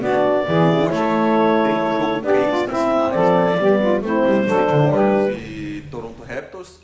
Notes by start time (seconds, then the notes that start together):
0.00 B3 D4 F#4 D5
0.47 E3 E4 G#4
0.89 A3 A4 C#5
2.22 B3 D4 G4 D5
2.47 F4
2.66 C4 E4 E5
3.11 F3 A4 D5
3.58 G3 B3 G4
3.80 F4
4.01 A3 C4 E4 C5
4.25 G3
4.44 F#3 D4 A4
4.70 D3
4.90 G3 G4 B4